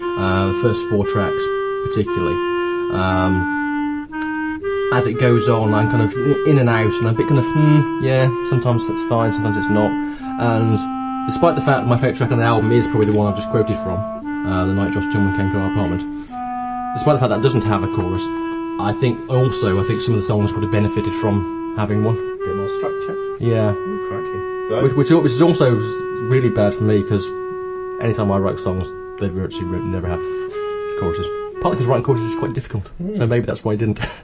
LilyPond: \new Staff \with { instrumentName = "clarinet" } { \time 4/4 \tempo 4 = 59 f'4 g'4 f'4 d'4 | dis'8 g'8 gis'8 d'8 g'8 f'8 e'4 | f'8 e'8 d'4 c'2 | d'4 a4 d'2 |
b4 e'2 fis'4 | e'4. fis'8 g'4 fis'4~ | fis'1~ | fis'4 e'8 fis'8 gis'4 fis'8 e'8 | }